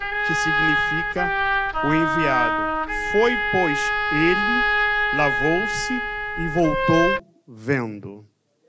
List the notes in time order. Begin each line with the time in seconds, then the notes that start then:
0.00 G#4
1.15 G4
1.73 D#4
2.87 G#4
6.63 C5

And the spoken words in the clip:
que significa o enviado. Foi, pois, ele, lavou-se e voltou vendo.